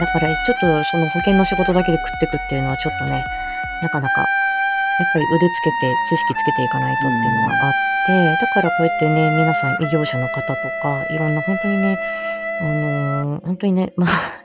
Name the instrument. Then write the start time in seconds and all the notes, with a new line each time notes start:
trumpet
0.00 F#5
0.57 G5
1.72 F#5
4.04 G5
5.18 A#5
6.34 A5
7.49 G5
8.64 F5
9.81 E5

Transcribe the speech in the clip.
だからちょっとその保険の仕事だけで食ってくっていうのはちょっとね、なかなか、やっぱり腕つけて、知識つけていかないとっていうのはあって、だからこうやってね、皆さん異業者の方とか、いろんな本当にね、あのー本当にね、まあ、